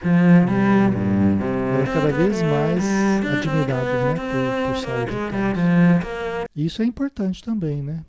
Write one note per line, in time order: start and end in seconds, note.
0.03 0.47 F3
0.47 0.93 G3
0.94 1.40 G2
1.40 1.86 C3
1.86 2.09 C4
2.10 2.30 B3
2.30 2.76 A3
2.78 3.22 G3
3.22 3.45 D4
3.45 3.68 C4
3.71 4.16 B3
4.16 4.83 C4
4.83 5.06 A#3
5.09 5.32 G#3
5.32 5.55 G3
5.55 6.01 F3
6.01 6.46 A#3